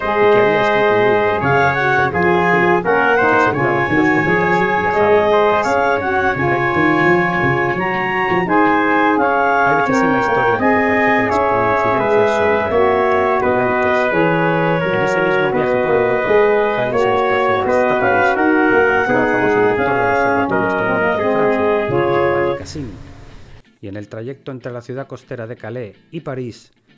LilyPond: <<
  \new Staff \with { instrumentName = "clarinet" } { \time 4/4 \tempo 4 = 85 dis''2 f''8 fis''8 gis''4 | fis''4 gis''2 dis''4 | f''8 fis''8 gis''2 ais''4 | gis''4 f''4 g''4 gis''4 |
e''2. dis''4 | cis''2 dis''2 | cis''4 dis''8 f''8 fis''2 | f''4 dis''2 cis''4 | }
  \new Staff \with { instrumentName = "trumpet" } { \time 4/4 c''2 cis''4 gis'4 | ais'8 c''8 cis''2~ cis''8 c''8 | cis''1 | c''4 cis''2 dis''4 |
cis''4 b'4 cis''4 b'4~ | b'4 ais'4 b'2 | cis''4 b'4 ais'4 gis'4~ | gis'4 ais'4 gis'2 | }
  \new Staff \with { instrumentName = "saxophone" } { \time 4/4 gis'2~ gis'8 fis'8 f'4 | cis'8 dis'8 f'8 fis'8 gis'2~ | gis'8 fis'8 f'2 fis'4 | gis'2 ais'4 gis'4~ |
gis'2 fis'2 | gis'4 fis'2 gis'4 | fis'2. dis'4 | cis'4. c'16 ais16 c'4 f'4 | }
  \new Staff \with { instrumentName = "tuba" } { \time 4/4 gis2 cis4 f4 | ais4 cis8 dis8 f8 fis8 gis4 | cis'4 cis8 dis8 f8 cis8 fis8. f16 | dis'4 cis'4 c'8 ais8 c'4 |
cis'4 gis4 ais4 b4 | e4 fis4 b8 ais8 gis4 | ais4 b8 cis'8 dis'8 ais8 b8 gis8 | cis'4 fis4 gis4 cis4 | }
>>